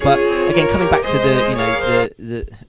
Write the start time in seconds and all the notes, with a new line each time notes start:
0.00 C#4 F4 G#4 C#5
0.27 C4
0.51 A#3 A#4
0.77 G4
1.02 G#3 G#4 C5 D#5
1.54 A#3 C#5 F5
1.79 C5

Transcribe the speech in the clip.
But again, coming back to the you know the the